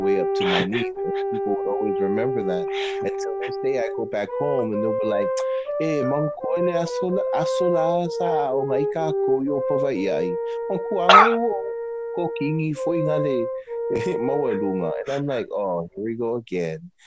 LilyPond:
\new Staff \with { instrumentName = "horn" } { \time 4/4 \tempo 4 = 127 g'4. fis'8 g'2~ | g'1~ | g'4 b'4 c''2 | d''4. c''4 b'8 c''4~ |
c''4 ais'4 gis'4 g'4 | c''4 ais'2.~ | ais'2. c''4~ | c''4 ais'2. | }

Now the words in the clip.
way up to my knees. People would always remember that. And Until this day, I go back home and they'll be like, "Eh, mangko ele asola asola sa o ngai ka ko yo pavai ai. Mangko ang ko kingi foi ngale." And I'm like, oh, here we go again.